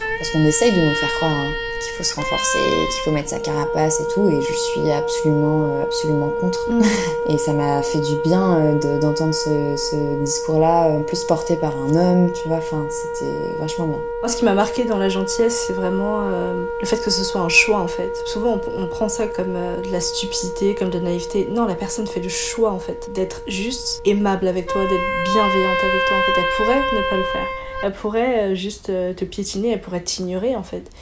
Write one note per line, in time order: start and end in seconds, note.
0.00 2.14 A#4
2.17 3.22 C5
3.22 24.65 A#4
24.66 27.88 C5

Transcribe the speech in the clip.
parce qu'on essaye de nous faire croire. Hein qu'il faut se renforcer, qu'il faut mettre sa carapace et tout. Et je suis absolument, absolument contre. Mm. Et ça m'a fait du bien d'entendre ce, ce discours-là, plus porté par un homme, tu vois. Enfin, c'était vachement bien. Ce qui m'a marqué dans la gentillesse, c'est vraiment euh, le fait que ce soit un choix, en fait. Souvent, on, prend ça comme de la stupidité, comme de la naïveté. Non, la personne fait le choix, en fait, d'être juste aimable avec toi, d'être bienveillante avec toi, en fait. Elle pourrait ne pas le faire. Elle pourrait juste te piétiner, elle pourrait t'ignorer, en fait.